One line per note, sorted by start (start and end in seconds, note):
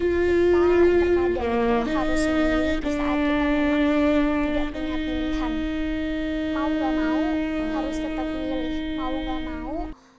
0.00 1.40 F4
1.40 1.86 A#3
1.86 2.80 D#4
2.83 4.72 D4
4.73 9.92 D#4